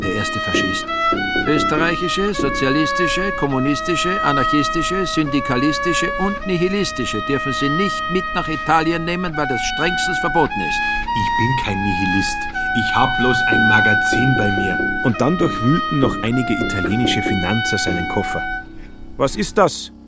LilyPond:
\new Staff \with { instrumentName = "oboe" } { \time 4/4 \tempo 4 = 103 dis''4. e''8 fis''8 e''8 dis''4 | cis''2 dis''2~ | dis''4 cis''2 dis''4~ | dis''1 |
fis''2 gis''4 ais''4 | gis''4. fis''2~ fis''8~ | fis''2 dis''2 | f''4 fis''2. | }